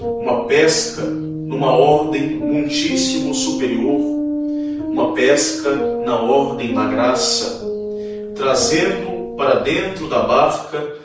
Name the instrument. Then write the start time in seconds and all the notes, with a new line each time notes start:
tuba
0.00 A#3
0.95 D#3
1.91 D#4
2.40 D4
2.88 C4
3.83 D4
4.79 D#4
5.75 A#3
6.69 C4
7.12 A#3
7.59 G#3
8.59 A#3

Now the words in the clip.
uma pesca numa ordem muitíssimo superior, uma pesca na ordem da graça, trazendo para dentro da barca